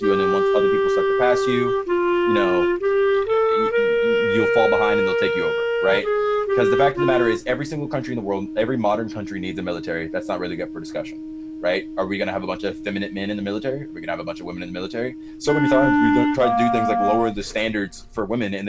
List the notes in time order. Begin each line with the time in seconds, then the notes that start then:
0.00 G4
1.86 F4
2.79 G4
3.26 A4
3.71 A#4
6.02 G#4
6.46 G4
6.95 F4
7.37 D#4
15.45 D4
16.39 A#3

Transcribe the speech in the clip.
you, and then once other people start to pass you, you know, you'll fall behind and they'll take you over, right? Because the fact of the matter is, every single country in the world, every modern country needs a military. That's not really good for discussion right? Are we going to have a bunch of feminine men in the military? Are we going to have a bunch of women in the military? So many times we've tried to do things like lower the standards for women and